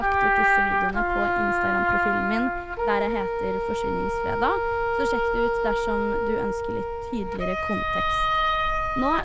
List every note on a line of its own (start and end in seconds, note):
0.00 0.92 G4
0.94 2.77 F4
2.77 7.38 A#4
7.39 9.23 D#5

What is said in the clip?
lagt ut disse videoene på Instagram-profilen min, der jeg heter Forsvinningsfredag. Så sjekk det ut dersom du ønsker litt tydeligere kontekst. Nå,